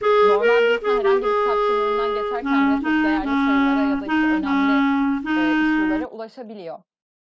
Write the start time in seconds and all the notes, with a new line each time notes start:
0.01 G#4
0.39 A#4
0.81 G#4
1.01 G4
1.21 G#4
2.41 C#4
2.81 D#4
3.21 C#4
4.05 D#4
4.41 C#4
5.22 D#4